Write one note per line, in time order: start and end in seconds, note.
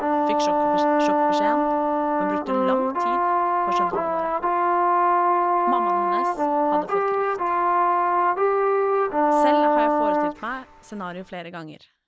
0.00 2.45 D4
2.45 2.94 C4
2.94 3.93 F4
3.94 4.42 E4
4.42 6.36 F4
6.36 6.85 D4
6.88 7.37 G4
7.38 8.36 F4
8.36 9.10 G4
9.11 10.34 D4